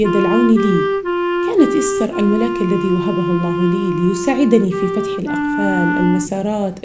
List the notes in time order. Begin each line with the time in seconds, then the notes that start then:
0.02 F4
0.54 G4
1.02 F4
1.55 G4
2.10 F4
4.68 G4
5.23 D4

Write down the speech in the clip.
يد العون لي. كانت إستر الملاك الذي وهبه الله لي ليساعدني في فتح الأقفال المسارات